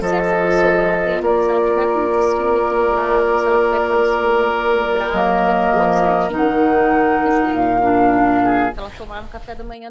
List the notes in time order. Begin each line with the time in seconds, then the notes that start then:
0.00 F3 F4 A4 D#5
1.21 A#3 A#4 D5
5.09 F#3 A#3 D#5
5.74 F3
6.29 D#3 D#4 F#5
7.53 A#2 F5
7.81 D4
8.44 G#4